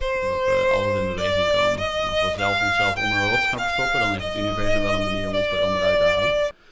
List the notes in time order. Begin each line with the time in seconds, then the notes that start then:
0.01 C5
1.17 D5
1.77 D#5
2.38 F5
2.96 G5
3.58 F5
4.19 D#5
5.33 D5